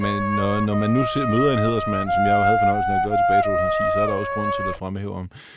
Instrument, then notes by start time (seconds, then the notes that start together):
flute
0.00 C#5
0.70 D#5
2.06 F5
2.71 F#5
3.10 F5
3.42 D#5
4.07 C#5